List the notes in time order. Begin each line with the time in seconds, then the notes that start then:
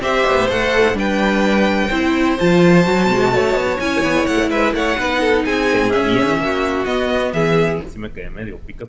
0.00 C4 G4 C5 E5
0.26 B3
0.49 A3 A4 F#5
0.93 G3 D4 B4 G5
1.87 C4 E4 C5
2.38 F3 F4 A5
2.83 F#3 F#4
3.10 G#3
3.31 A3 C#5
3.54 B3
3.79 C#4 E4 G#5
4.02 B3
4.26 A3 F#5
4.49 G#3 B4 E5
4.73 A3 C#5 F#5
4.97 B3 D#4 B4
5.20 A4
5.44 C4 G#4 G#5
5.91 C#4 E5
6.37 A#3
6.43 F#4
6.85 B3 D#5
7.32 E3 G#4 E5